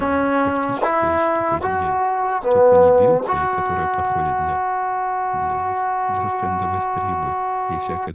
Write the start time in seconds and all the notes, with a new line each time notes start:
0.00 C#4
0.83 E4
1.61 F#4
2.43 B3
3.27 F#4